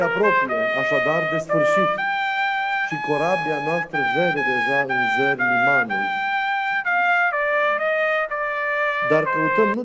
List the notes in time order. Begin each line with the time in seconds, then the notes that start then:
0.00 A#4
0.22 C5
0.48 D#5
1.48 D5
1.97 G5
2.89 G#5
3.92 G5
4.35 G#5
4.88 G5
5.38 F5
5.88 G5
6.84 F5
7.31 D5
7.78 D#5
8.29 D5
9.25 C5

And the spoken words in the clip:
apropie, așadar, de sfârșit. Și corabia noastră vede deja în zări limanul. Dar căutăm nu